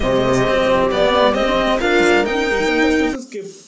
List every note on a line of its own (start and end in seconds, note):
0.00 0.47 C3
0.00 1.79 G4
0.00 0.92 C5
0.00 0.87 D#5
0.47 0.91 C4
0.91 1.34 B3
0.91 1.34 D5
1.34 1.79 C4
1.34 1.79 C5
1.34 1.79 D#5
1.79 2.24 D4
1.79 2.24 F4
1.79 3.15 A#4
1.79 2.25 F5
2.24 3.15 D#4
2.24 3.15 G5